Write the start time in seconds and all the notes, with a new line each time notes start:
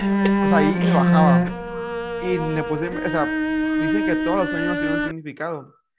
0.00 G3
0.73 F3
1.48 A#3
2.92 D#4
4.38 D4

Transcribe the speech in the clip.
O sea, ahí me bajaba. Y me puse, o sea, dicen que todos los sueños tienen un significado,